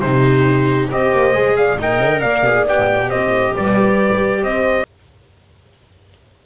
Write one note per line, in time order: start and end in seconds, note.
0.00 0.89 C3
0.00 0.90 D#4
0.00 0.90 G4
0.00 0.88 C5
0.90 1.12 C4
0.90 1.34 G4
0.90 1.57 C5
0.90 1.56 D#5
1.12 1.33 A#3
1.33 1.77 G#3
1.33 1.78 G#4
1.56 1.78 D5
1.56 1.78 F5
1.78 2.22 D#4
1.78 2.45 A#4
1.78 2.20 D#5
1.78 2.20 G5
2.20 2.67 A#3
2.20 3.08 D5
2.20 2.64 F5
2.45 2.68 G#4
2.67 3.08 B3
2.67 4.84 G4
2.67 3.10 G5
3.08 3.52 C4
3.08 3.52 C5
3.08 3.54 D#5
3.53 4.41 G3
3.53 4.42 B4
3.53 4.43 D5
4.41 4.84 C4
4.41 4.84 C5
4.41 4.84 D#5